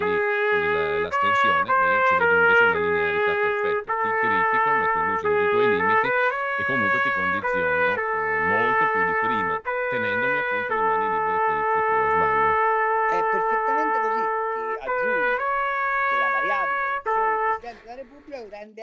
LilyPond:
\new Staff \with { instrumentName = "trumpet" } { \time 4/4 \tempo 4 = 109 gis'2 cis''4 c''4 | ais'4 gis'2 a'4~ | a'4. gis'4 a'8 b'8 cis''8~ | cis''4. b'4 a'4.~ |
a'4. b'2 a'8~ | a'1~ | a'2. b'4 | cis''2. a'4 | }